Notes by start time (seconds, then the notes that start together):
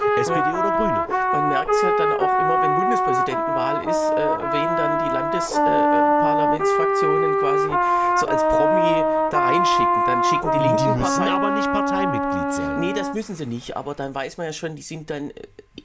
0.00 G#4
0.28 F#4
0.54 E4
1.10 F#4
1.67 G#4
2.20 F#4
3.30 E4
3.85 D#4
4.40 E4
5.53 D4
6.59 G4
7.71 F4
8.27 D#4
9.33 F4
10.45 D#4
10.98 C#4